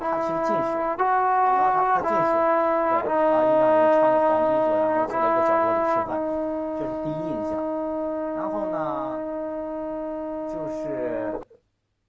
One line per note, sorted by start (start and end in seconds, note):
0.00 0.98 E4
0.98 2.00 F#4
2.02 3.04 E4
3.05 5.08 D#4
5.10 6.06 E4
6.06 11.40 D#4